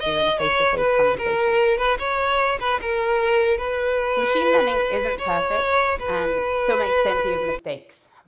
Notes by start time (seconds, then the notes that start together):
0.00 D#5
0.38 C#5
0.77 B4
1.18 A#4
1.77 B4
1.99 C#5
2.60 B4
2.81 A#4
3.57 B4
5.18 C#5
5.99 B4